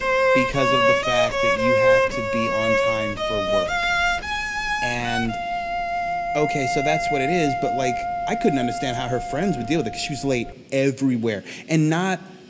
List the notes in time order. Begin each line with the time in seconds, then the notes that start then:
0.00 C5
0.54 C#5
1.02 D#5
1.31 C#5
1.56 C5
2.10 C#5
3.17 D#5
3.67 F5
4.22 G#5
5.04 F#5
5.28 F5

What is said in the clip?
because of the fact that you have to be on time for work." And okay, so that's what it is. But like, I couldn't understand how her friends would deal with it because she was late everywhere and not